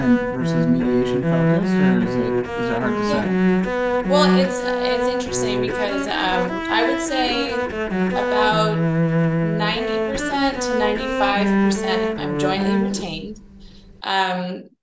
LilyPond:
\new Staff \with { instrumentName = "cello" } { \time 4/4 \tempo 4 = 148 b4 e4 b,4 e4 | fis4 b,4 ais4 gis4 | fis4 b4 fis4 b4~ | b4 b,4 b8 cis'8 dis'8 b8 |
e'4. dis'8 cis'8 b8 a8 fis8 | b4 e2. | a4 d'8 cis'8 b4 c'4 | g4 a4 d4 g4 | }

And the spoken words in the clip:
and versus mediation focused, or is it is it hard to yeah. say? Well, it's it's interesting because um, I would say about 90% to 95% I'm jointly retained. Um,